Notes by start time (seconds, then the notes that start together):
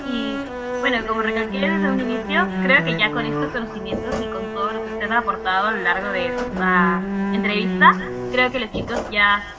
0.00 C#4
0.47 B3
1.00 A3
1.48 G3
2.01 A3
2.25 G3
2.48 F#3
2.76 E3
3.01 D3
3.51 A3
5.50 A#3
6.01 B3
6.51 F#3
7.00 G3
7.50 F#3
8.00 B2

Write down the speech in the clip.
y bueno, como recalqué desde un inicio, creo que ya con estos conocimientos y con todo lo que usted ha aportado a lo largo de esta entrevista, creo que los chicos ya